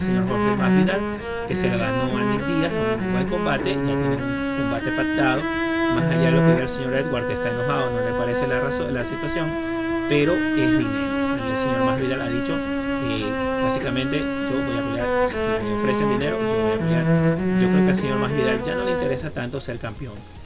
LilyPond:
\new Staff \with { instrumentName = "cello" } { \time 4/4 \tempo 4 = 100 fis8 gis8 fis8 gis8 ais8 fis8 c'8 gis8 | cis'8 a8 fis8 gis8 cis4 cis'4 | dis'4 e'4 e4 b4~ | b2. e'4~ |
e'4 dis'4 cis'4 c'4 | cis'2 c'4 cis'4~ | cis'4 b8 a8 gis4 a4 | e4 fis4 gis8 a8 b4 | }